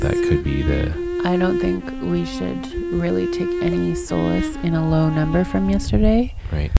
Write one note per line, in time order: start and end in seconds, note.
0.00 0.44 F4
0.44 0.89 D#4
0.94 1.80 F4
1.80 2.70 C4
2.70 4.06 F4
4.09 4.51 D#4
4.51 5.87 C#4